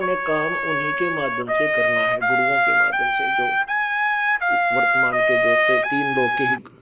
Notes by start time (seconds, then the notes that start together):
0.00 C#5
1.47 D#5
2.20 F5
2.92 G5
3.67 G#5
4.40 F5
5.12 D#5
5.83 G#5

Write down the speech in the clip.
ने काम उन्हीं के माध्यम से करना है, गुरुओं के माध्यम से, जो वर्तमान के जो तीन लोग के ही